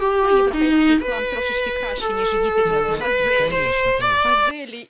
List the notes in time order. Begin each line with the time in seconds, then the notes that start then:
0.00 G4
0.53 D#4
1.00 B4
2.00 A4
3.00 B4
3.50 C5
4.01 D5